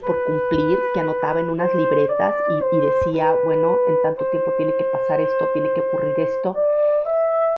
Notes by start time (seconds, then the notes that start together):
0.01 B4
1.57 C5
2.08 D5
2.60 C5
3.13 B4
4.16 C5
6.54 D5
7.05 E5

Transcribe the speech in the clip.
por cumplir, que anotaba en unas libretas y, y, decía, bueno, en tanto tiempo tiene que pasar esto, tiene que ocurrir esto.